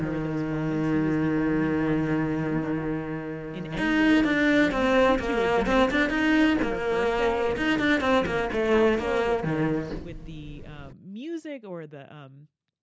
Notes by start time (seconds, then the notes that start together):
0.00 D#3
3.77 D#4
4.24 D4
4.71 C4
5.19 A#3
5.66 C4
5.90 D4
6.09 D#4
6.62 A#3
7.56 D#4
7.79 D4
8.00 C4
8.25 A#3
8.52 A3
8.98 A#3
9.43 D#3